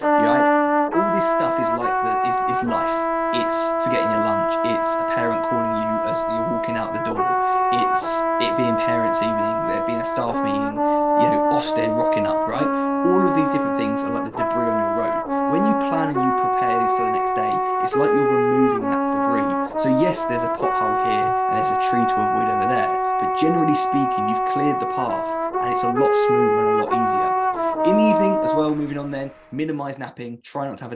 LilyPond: \new Staff \with { instrumentName = "trombone" } { \time 4/4 \tempo 4 = 67 d'4 e'4 fis'4 e'4~ | e'1 | fis'4 e'2~ e'8 cis'8 | d'4 dis'4 cis'2 |
e'4 cis'4 fis'2 | gis'4 cis'4 dis'8 e'8 fis'4~ | fis'1 | e'8 fis'8 gis'4 fis'8. e'16 dis'4 | }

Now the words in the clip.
You know, all this stuff is like the is is life it's forgetting your lunch. It's a parent calling you as you're walking out the door. It's it being parents evening there being a staff meeting you know ofsted rocking up right? All of these different things are like the debris on your road. When you plan and you prepare for the next day it's like you're removing that debris. So yes there's a pothole here and there's a tree to avoid over there but generally speaking you've cleared the path and it's a lot smoother and a lot easier. In the evening as well moving on then minimize napping try not to have a